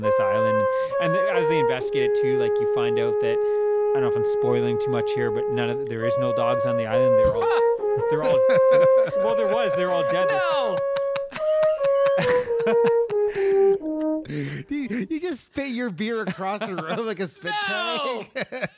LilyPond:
\new Staff \with { instrumentName = "horn" } { \time 4/4 \tempo 4 = 135 c''2 cis''4 ais'4 | gis'1~ | gis'1~ | gis'4. cis''2 c''8~ |
c''8 ais'4 gis'8 ais'8 c''4.~ | c''8 cis''2.~ cis''8~ | cis''4. dis''4 cis''4 b'8 | ais'4. gis'8 g'4 dis'4 | }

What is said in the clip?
this island, and, and the, as they investigate it too, like you find out that I don't know if I'm spoiling too much here, but none of the, there is no dogs on the island. They're all they're all well, there was. They're all dead. No, you, you just spit your beer across the room like a spit no.